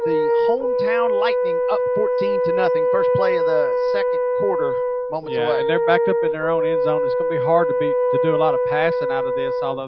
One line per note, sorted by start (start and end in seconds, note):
0.00 0.58 A#4
0.59 5.21 B4
5.22 6.38 A#4
6.39 9.84 B4